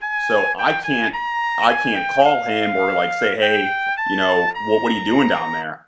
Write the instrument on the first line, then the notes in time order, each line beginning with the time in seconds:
trumpet
0.00 G#5
0.58 G5
0.83 G#5
1.12 A#5
1.67 G#5
1.95 G5
2.24 F5
3.40 G5
3.97 A5
4.54 A#5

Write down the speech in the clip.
So I can't I can't call him or like say, hey, you know, what what are you doing down there?